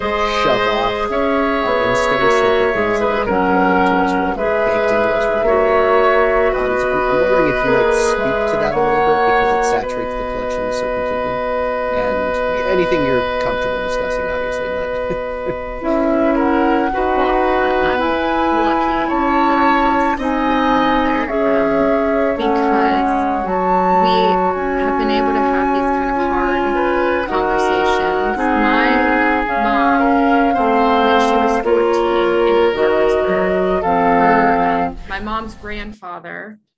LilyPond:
<<
  \new Staff \with { instrumentName = "flute" } { \time 4/4 \tempo 4 = 55 dis''4 e''2 fis''4 | e''2 dis''4. e''8 | fis''4 dis''2.~ | dis''2~ dis''8 e''8 fis''4~ |
fis''8 gis''4 a''4 gis''4 e''8~ | e''8 fis''4 a''4 gis''4.~ | gis''4 fis''2 f''4~ | f''4 cis''4 dis''4 f''4 | }
  \new Staff \with { instrumentName = "oboe" } { \time 4/4 c''4 cis''4.~ cis''16 b'16 ais'4 | b'4 cis''4 b'2 | cis''4 b'2.~ | b'2. ais'8 b'8~ |
b'4. cis''4 dis''4 cis''8~ | cis''1~ | cis''8 b'8 ais'4 gis'4. ais'8 | c''4 ais'2 a'4 | }
  \new Staff \with { instrumentName = "clarinet" } { \time 4/4 gis'2 fis'8 gis'8 cis'4 | gis'4 fis'2 gis'4 | fis'1~ | fis'2~ fis'8 e'4 fis'8~ |
fis'8 e'2 dis'4 gis'8~ | gis'8 cis'4 fis'2~ fis'8 | f'4 fis'4 dis'4 cis'4 | c'4 f'4 fis'4 c'4 | }
  \new Staff \with { instrumentName = "bassoon" } { \time 4/4 gis4 cis'8 b8 ais8 gis8 fis4 | gis4 ais4 b4 ais8 gis8 | ais4 b2.~ | b2~ b8 cis'4 dis'8~ |
dis'8 e'4 cis'4 c'4 cis'8~ | cis'8 a8 gis8 fis4 cis'4.~ | cis'4 dis'4 c'4 cis'4 | a4 ais4 dis8 fis8 f4 | }
>>